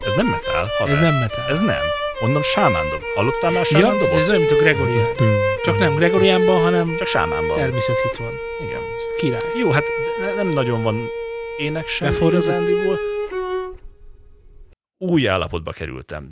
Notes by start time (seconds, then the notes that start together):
0.02 C5
0.20 A#4
0.43 C5
0.65 D5
0.86 E5
1.29 D5
2.14 C5
3.00 A#4
3.86 C5
4.29 A4
4.71 A#4
5.15 C5
5.57 A#4
5.99 A4
6.86 A#4
7.71 C5
8.16 A#4
12.00 G#4
13.30 F#4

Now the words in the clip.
Ez nem metál, haver. ez nem metal. Ez nem. Mondom, sámándob. Hallottál már ja, sámándobot? ez olyan, mint a Gregorián. Csak nem Gregoriánban, hanem Csak sámánban. természethit van. Igen. Ez király. Jó, hát nem nagyon van ének sem Befordított? igazándiból. Új állapotba kerültem.